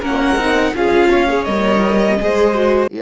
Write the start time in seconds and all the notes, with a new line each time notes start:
0.00 A#3 C#4 A#4 F#5
0.35 C4 D#4
0.74 C#4 F4 G#4 F5
1.09 C#5
1.27 G#4
1.44 G3 A#4 D#5
2.18 G#3 G#4 C5
2.53 F#4